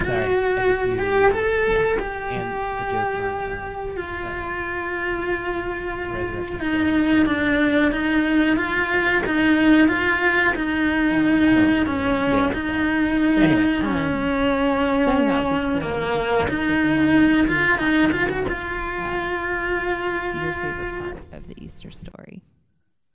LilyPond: \new Staff \with { instrumentName = "cello" } { \time 4/4 \tempo 4 = 91 fis'4. g'8 a'4 g'4~ | g'2 f'2~ | f'2 dis'4 d'4 | dis'4 f'4 dis'4 f'4 |
dis'2 cis'4 dis'4~ | dis'4 cis'2. | ais4 dis'4. f'8 dis'8 f'16 fis'16 | f'1 | }